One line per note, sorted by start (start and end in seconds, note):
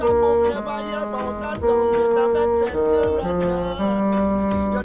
0.00 0.53 A#3
0.53 1.60 G#3
1.61 2.68 A#3
2.72 3.21 D#3
3.21 3.75 F3
3.78 4.82 G3